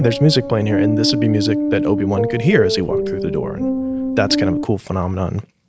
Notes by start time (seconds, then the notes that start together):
0.00 C#4
0.68 D4
2.14 A#3
2.48 A3
2.89 G3
3.58 C4
4.28 D4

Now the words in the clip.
there's music playing here, and this would be music that Obi Wan could hear as he walked through the door, and that's kind of a cool phenomenon.